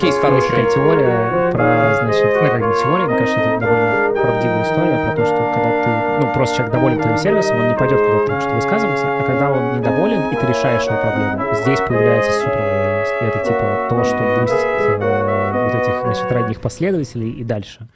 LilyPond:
<<
  \new Staff \with { instrumentName = "trumpet" } { \time 4/4 \tempo 4 = 116 cis''2. f''4 | dis''4 cis''4 dis''4 f''4 | g''2 f''2~ | f''4 g''8 f''8 dis''4 c''4 |
f''2~ f''8 fis''8 gis''4~ | gis''4 fis''4 e''4 dis''4 | e''2. dis''4 | e''4 fis''8 e''8 dis''4 cis''4 | }
  \new Staff \with { instrumentName = "horn" } { \time 4/4 gis'4 ais'4. c''8 cis''4 | c''4 ais'4. a'8 ais'4~ | ais'1~ | ais'2. gis'4~ |
gis'1 | cis''4. dis''8 gis'8 ais'8 c''4 | cis''2. b'4~ | b'4 cis''4 b'2 | }
  \new Staff \with { instrumentName = "trombone" } { \time 4/4 f'2 fis'4 gis'4~ | gis'8 fis'8 f'4 dis'4 d'4 | dis'2 d'2~ | d'4 dis'8 d'8 dis'2 |
cis'2. dis'4 | e'4 dis'4 e'8 fis'8 gis'4~ | gis'2 fis'2 | gis'4 fis'2. | }
  \new Staff \with { instrumentName = "tuba" } { \time 4/4 cis'8 b8 ais8 gis8 fis8 f8 dis8 cis8 | gis4 ais4 c'4 ais8 gis8 | g8 f8 dis4 ais2~ | ais4 dis4 g4 gis4 |
cis2 cis'4 c'4 | ais4. c'8 cis'4 gis4 | cis'2 ais4 b4 | ais8 gis8 ais4 b4 fis4 | }
>>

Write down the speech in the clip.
кейс хороший. Есть такая теория про, значит, ну, как не теория, мне кажется, это довольно правдивая история про то, что когда ты, ну, просто человек доволен твоим сервисом, он не пойдет куда-то там что-то высказываться, а когда он недоволен, и ты решаешь его проблему, здесь появляется супер лояльность. И это типа то, что mm-hmm. бустит э, вот этих, значит, ранних последователей и дальше.